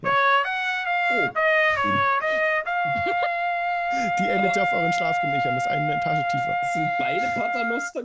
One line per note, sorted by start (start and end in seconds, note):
0.04 0.44 C#5
0.44 0.86 F#5
0.86 1.30 F5
1.35 1.76 D#5
1.76 2.20 C#5
2.20 2.64 D#5
2.65 7.94 F5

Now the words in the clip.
ja. Oh. In. Die endete Aber- auf euren Schlafgemächern, das eine Etage tiefer. Sind beide Paternoster